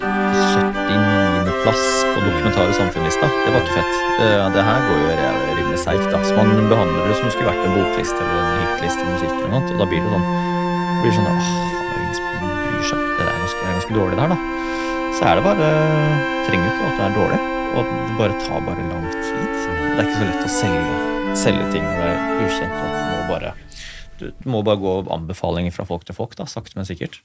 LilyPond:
<<
  \new Staff \with { instrumentName = "violin" } { \time 4/4 \tempo 4 = 82 g'4 d''4 e''4 f''4 | g''4 a''4 g''2 | d''4 dis''4 f''4 g''4~ | g''4 a''2.~ |
a''2 ais''4 g''4~ | g''1~ | g''2. fis''4~ | fis''4 e''2 fis''4 | }
  \new Staff \with { instrumentName = "oboe" } { \time 4/4 d'4 g'4 c''4. b'8 | c''2 d''4 c''4 | b'4 c''2 d''4 | c''1~ |
c''4 d''2 c''4~ | c''1~ | c''2 a'2 | b'2 a'2 | }
  \new Staff \with { instrumentName = "clarinet" } { \time 4/4 b4 d'4 g'4 f'4 | g'4 f'4 d'4 e'8 f'8 | g'2 f'2 | e'4 f'2.~ |
f'2. e'4~ | e'1~ | e'2. d'4~ | d'2 cis'4 a4 | }
  \new Staff \with { instrumentName = "cello" } { \time 4/4 g4 b4 c'4 d'4 | e'4 f'4 b4 c'4 | g4 c'4 a4 ais4 | c'4 f2. |
f'4 d'4 ais4 c'4~ | c'1~ | c'2 cis'4 d'8 cis'8 | b8 a8 g4 a4 d4 | }
>>